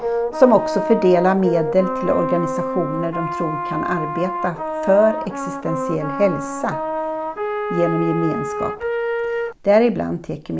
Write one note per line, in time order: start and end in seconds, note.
0.00 0.32 A#3
0.32 1.38 D#4
1.41 1.76 A#3
1.76 3.12 C4
3.12 4.53 F4
4.58 5.28 D#4
5.29 5.63 C#4
5.63 5.97 C4
5.97 6.68 C#4
6.69 7.36 D#4
7.36 8.77 G#4
8.79 9.50 A#4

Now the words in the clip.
som också fördelar medel till organisationer de tror kan arbeta för existentiell hälsa genom gemenskap. Däribland till